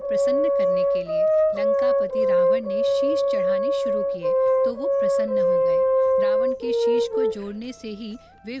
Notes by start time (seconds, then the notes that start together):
0.00 C#5
1.06 D#5
1.55 C#5
2.09 C5
2.63 C#5
4.21 C5
4.74 C#5
5.27 C5
6.60 A#4
7.10 A4